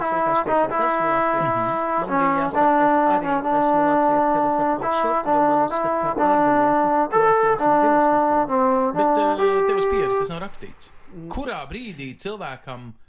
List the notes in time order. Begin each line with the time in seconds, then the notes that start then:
0.00 E4
0.46 D#4
0.69 E4
2.07 C#4
2.54 D4
3.23 C#4
3.43 D4
4.82 E4
5.25 D4
5.70 E4
6.18 D4
7.12 A4
7.58 D4
8.48 C4
8.93 D4
9.38 G4